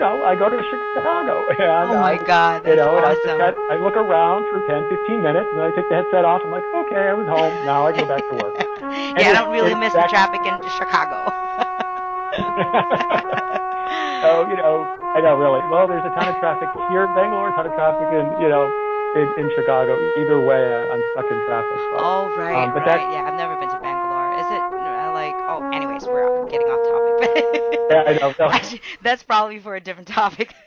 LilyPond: \new Staff \with { instrumentName = "trombone" } { \time 4/4 \tempo 4 = 68 gis'2. ais'4 | gis'1~ | gis'2 cis'8 dis'8 f'4 | fis'2 f'4 fis'4~ |
fis'4 f'4 fis'4 f'4 | dis'4 gis'4 ais'2 | gis'4. fis'4. f'4 | fis'4 cis'8 b8 ais2 | }